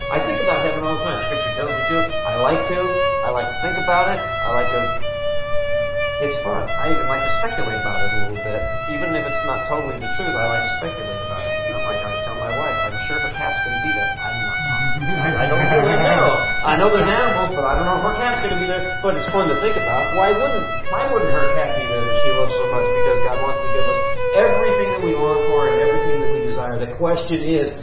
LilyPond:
\new Staff \with { instrumentName = "violin" } { \time 4/4 \tempo 4 = 72 cis''4 dis''4 e''8 dis''8 cis''4 | fis''4 e''4 d''2 | e''4 fis''4 e''2 | fis''4 dis''2 e''8 fis''8 |
g''4 fis''4 g''4 fis''4 | e''4 fis''2 e''4~ | e''4 cis''4 d''4 b'4 | cis''4 b'4 a'2 | }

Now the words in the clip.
I think about heaven all the time. Scripture tells me to. I like to. I like to think about it. I like to it's fun. I even like to speculate about it a little bit. Even if it's not totally the truth, I like to speculate about it. You know, like I tell my wife, I'm sure her cat's going to be there. I'm not positive. I, don't really know. I know there's animals, but I don't know if her cat's going to be there. But it's fun to think about. Why wouldn't Why wouldn't her cat be there that she loves so much? Because God wants to give us everything that we long for and everything that we desire. The question is,